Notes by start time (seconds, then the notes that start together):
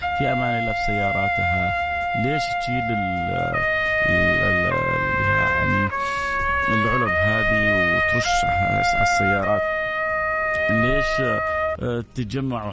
0.01 F5
3.53 D#5
4.71 C5
5.90 C#5
7.05 D#5
8.24 F5
9.42 D#5